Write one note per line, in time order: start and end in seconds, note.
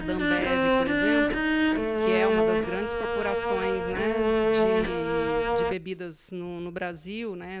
0.00 0.19 D#4
0.19 0.41 D4
0.45 0.86 C4
0.86 1.30 D4
1.33 1.76 D#4
1.76 2.63 A3
2.63 3.95 A#3
3.96 4.84 A3
4.86 5.73 A#3